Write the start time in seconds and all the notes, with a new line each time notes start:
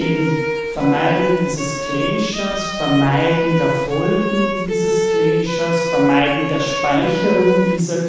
0.00 A#4
0.78 B4
1.57 C#5
2.32 D#5
3.10 B4
3.89 C#5
4.68 A4
5.45 B4
6.25 C#5
7.00 B4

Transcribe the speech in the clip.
eben Vermeiden dieses Kleshas, Vermeiden der Folgen dieses Kleshas, Vermeiden der Speicherung dieser